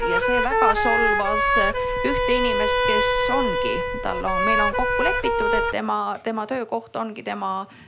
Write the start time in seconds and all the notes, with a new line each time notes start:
0.00 A#4
0.20 B4
0.50 A4
0.74 G#4
1.23 C#5
1.73 B4
4.26 C#5
4.72 B4
5.22 A#4